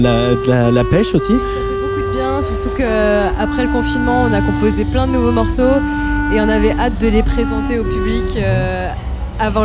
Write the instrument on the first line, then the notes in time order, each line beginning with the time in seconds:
clarinet
0.00 G4
0.60 F#4
1.15 G4
2.82 F#4
3.34 D4
5.03 E4
5.57 D4
6.97 C#4
7.10 B3
7.25 C#4
7.79 F#4